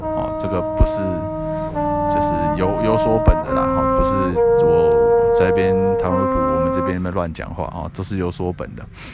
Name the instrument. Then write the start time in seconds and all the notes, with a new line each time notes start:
trombone
0.00 D#4
1.73 D4
2.58 D#4
3.45 C4
4.32 A#3
6.08 C4